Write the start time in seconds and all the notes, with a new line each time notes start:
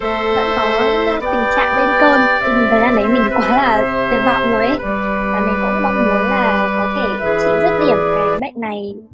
0.00 A3 A4 C5 E5
1.19 B3 G4 D5 G5
2.41 C4 E5
3.02 C5
3.30 B4
3.58 C3 C5
4.77 B4 D5
4.83 G3
7.19 E3 G#4 E5
7.78 D5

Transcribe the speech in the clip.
vẫn có ờ, tình trạng lên cơn thời gian đấy mình quá là tuyệt vọng rồi ấy và mình cũng mong muốn là có thể trị dứt điểm cái bệnh này.